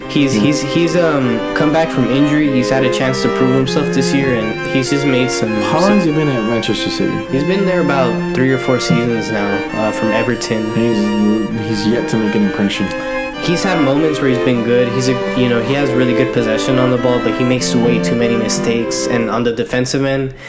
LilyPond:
<<
  \new Staff \with { instrumentName = "violin" } { \time 4/4 \tempo 4 = 99 c''2 d''4 dis''4 | c''4 e''4 gis''4~ gis''16 g''8. | f''4 gis''4 g''2 | a''2 f''4 g''4 |
a''4 ais''2 g''4~ | g''4 gis''4 g''8 f''8 dis''4 | d''2 c''4 d''4 | e''4 d''2 c''4 | }
  \new Staff \with { instrumentName = "violin" } { \time 4/4 g'1 | gis'4 ais'4 gis'4 cis''8 c''8 | ais'4 c''4 cis''4 c''4~ | c''2 d''4 ais'4 |
c''4 d''2 ais'4~ | ais'4 c''4 d''4 g'8 a'8 | b'2 a'4 g'8 f'8 | e'4 a'4 g'8 f'8 e'4 | }
  \new Staff \with { instrumentName = "viola" } { \time 4/4 dis'2 d'4 c'8 d'8 | dis'8 f'8 g'4 f'2~ | f'2. e'4 | f'2. dis'4~ |
dis'4 f'2 dis'4~ | dis'2 d'4 dis'8 f'8 | g'2 e'4 d'4 | c'2 b4 g4 | }
  \new Staff \with { instrumentName = "cello" } { \time 4/4 c4 c'4 b4 c'4 | gis4 g4 f4 ais8 c'8 | cis'4 c'4 ais4 c'4 | f2 ais4 dis'8 d'8 |
c'4 ais2 dis4 | dis'8 d'8 c'4 b4 c'4 | g2 a4 b4 | c'4 f4 g4 c4 | }
>>